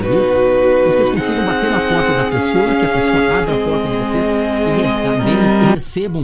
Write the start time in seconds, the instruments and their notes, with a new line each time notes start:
0.00 cello B2, viola D#4, violin F#4 B4
1.16 cello C4, violin G#4 F#5
2.31 cello C#4, viola C#4, violin F5
3.46 cello G#3, viola C4, violin D#5
5.18 cello G3, violin A#4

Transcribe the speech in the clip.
ali, vocês consigam bater na porta da pessoa, que a pessoa abra a porta de vocês e re- a deles e recebam